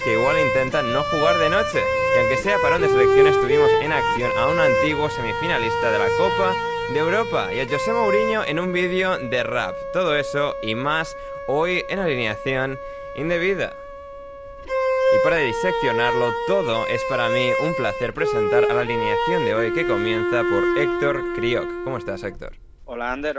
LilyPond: \new Staff \with { instrumentName = "violin" } { \time 4/4 \tempo 4 = 86 c''4 d''4. c''4 b'8 | g'4 a'8 ais'8 c''4 ais'4~ | ais'2. c''4 | cis''1~ |
cis''1~ | cis''4 c''4 ais'2 | c''2 gis'4 ais'4 | f'1 | }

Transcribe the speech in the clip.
que igual intentan no jugar de noche, y aunque sea parón de selecciones tuvimos en acción a un antiguo semifinalista de la Copa de Europa y a José Mourinho en un vídeo de rap. Todo eso y más hoy en alineación indebida. Y para diseccionarlo todo, es para mí un placer presentar a la alineación de hoy que comienza por Héctor Crioc. ¿Cómo estás, Héctor? Hola, Ander,